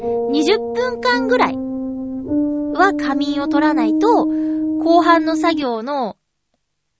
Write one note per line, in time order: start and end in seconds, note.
0.00 1.11 A#3
1.11 2.24 C4
2.27 3.40 D4
3.41 5.62 D#4